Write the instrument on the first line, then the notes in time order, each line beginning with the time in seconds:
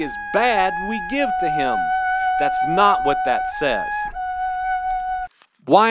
flute
0.00 G#5
1.16 F#5
3.51 G#5
4.12 F#5